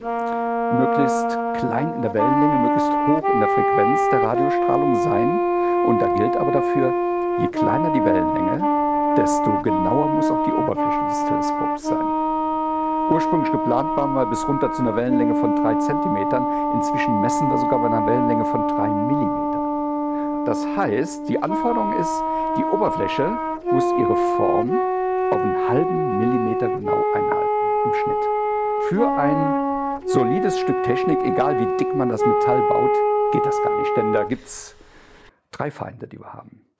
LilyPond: \new Staff \with { instrumentName = "saxophone" } { \time 4/4 \tempo 4 = 56 ais2 d'4 g'4 | f'2. dis'4 | d'4 dis'4 d'4 dis'4~ | dis'2 d'2~ |
d'1 | dis'2 f'4 fis'4~ | fis'4 gis'2 cis'4 | fis'2 gis'2 | }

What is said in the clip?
möglichst klein in der Wellenlänge, möglichst hoch in der Frequenz der Radiostrahlung sein. Und da gilt aber dafür, je kleiner die Wellenlänge, desto genauer muss auch die Oberfläche des Teleskops sein. Ursprünglich geplant waren wir bis runter zu einer Wellenlänge von drei Zentimetern. Inzwischen messen wir sogar bei einer Wellenlänge von drei Millimetern. Das heißt, die Anforderung ist, die Oberfläche muss ihre Form auf einen halben Millimeter genau einhalten im Schnitt. Für ein solides Stück Technik, egal wie dick man das Metall baut, geht das gar nicht. Denn da gibt's drei Feinde, die wir haben.